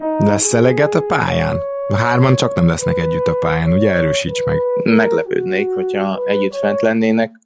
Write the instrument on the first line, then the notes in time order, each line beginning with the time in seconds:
horn
0.00 D#4
0.40 G#4
1.24 C#5
2.79 B4
3.62 C#5
4.26 B4
4.86 A#4
5.25 F#4
6.13 B4
6.50 C#5